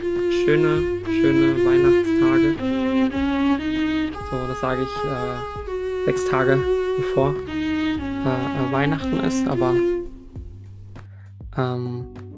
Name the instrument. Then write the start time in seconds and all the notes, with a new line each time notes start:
viola
0.00 F4
1.06 E4
1.55 F4
2.04 E4
2.58 C4
3.10 C#4
3.58 D#4
4.14 G#4
5.66 F#4
7.47 D#4
7.98 C#4
8.99 C4
9.55 F4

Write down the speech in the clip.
schöne, schöne Weihnachtstage. So, das sage ich äh, sechs Tage bevor äh, äh, Weihnachten ist, aber ähm,